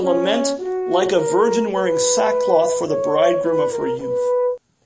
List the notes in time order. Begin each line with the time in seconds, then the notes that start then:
0.01 C#4
0.58 F#4
1.13 A#4
1.73 B4
2.86 C#5
3.43 B4
3.70 A#4
3.99 B4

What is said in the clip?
lament like a virgin wearing sackcloth for the bridegroom of her youth.